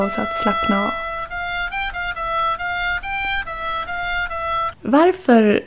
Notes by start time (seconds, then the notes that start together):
0.00 E5
1.29 F5
1.71 G5
1.93 F5
2.15 E5
2.58 F5
3.02 G5
3.45 E5
3.86 F5
4.29 E5